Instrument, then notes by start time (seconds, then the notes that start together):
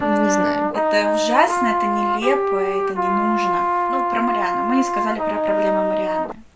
trombone
0.00 D4
0.75 D#4
1.48 F4
2.21 G4
2.95 F4
5.18 D#4